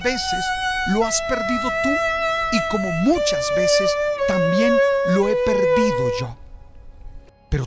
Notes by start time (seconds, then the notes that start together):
0.00 F#5
1.00 E5
3.14 D5
4.18 C#5
5.22 B4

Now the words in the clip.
veces lo has perdido tú y como muchas veces también lo he perdido yo. Pero